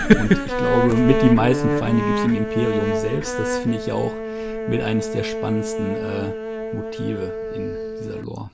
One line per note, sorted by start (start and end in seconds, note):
0.01 0.24 D4
0.26 0.48 C#4
0.48 0.90 B3
0.90 1.35 A3
1.38 1.83 D3
1.83 2.29 G#3
2.29 3.21 A3
3.24 3.66 B3
3.66 8.24 A3